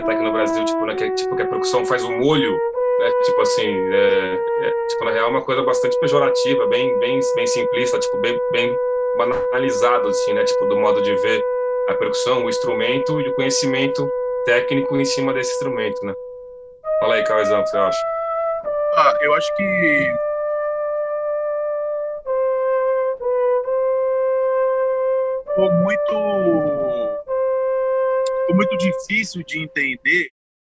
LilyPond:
\new Staff \with { instrumentName = "horn" } { \time 4/4 \tempo 4 = 66 e'4 fis'4. ais'8 b'4 | ais'2 b'2~ | b'1~ | b'1~ |
b'2~ b'8 dis''4 e''8~ | e''8 d''2.~ d''8~ | d''8 c''4 b'8 c''2 | d''2 c''2 | }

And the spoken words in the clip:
até aqui no Brasil, tipo, né, que, tipo, que a percussão faz o molho né? Tipo assim, é, é, tipo na real é uma coisa bastante pejorativa, bem, bem, bem simplista, tipo bem, bem banalizado assim, né? Tipo do modo de ver a percussão, o instrumento e o conhecimento técnico em cima desse instrumento, né? Fala aí, Cauezão, o que você acha? Ah, eu acho que ficou muito ficou muito difícil de entender